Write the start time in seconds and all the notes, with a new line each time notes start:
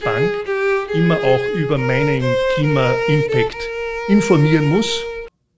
0.01 G#4
0.46 G4
0.87 G#4
1.75 A#4
2.21 C5
2.62 A#4
3.28 A4
3.52 A#4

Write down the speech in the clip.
Bank immer auch über meinen Klima-Impact informieren muss,